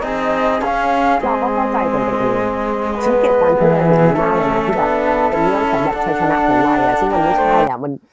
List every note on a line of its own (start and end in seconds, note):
0.00 0.61 C4
0.00 0.59 D#4
0.00 2.95 G#4
0.00 0.61 D#5
0.61 1.20 C#4
0.61 1.21 C#4
0.61 1.20 F5
1.20 3.56 G#3
1.20 2.97 C4
1.20 3.55 D#5
2.95 4.15 B3
2.95 3.53 B4
3.56 4.16 E3
3.56 4.14 G#4
3.56 5.92 E5
4.14 4.73 A3
4.14 4.74 C#4
4.14 7.08 A4
4.73 5.32 B3
4.73 5.33 D4
5.32 5.91 C#4
5.32 5.92 E4
5.92 7.67 D4
5.92 7.11 D4
5.92 7.10 F#5
7.11 7.38 A#3
7.11 7.37 A#4
7.11 7.67 G5
7.37 7.67 A3
7.37 7.66 C5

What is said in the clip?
เราก็เข้าใจกันไปเองฉันเกลียดการพูดอะไรอย่างนี้มากเลยนะ ที่แบบเป็นเรื่องของแบบชัยชนะของวัยอะซึ่งมันไม่ใช่อะมัน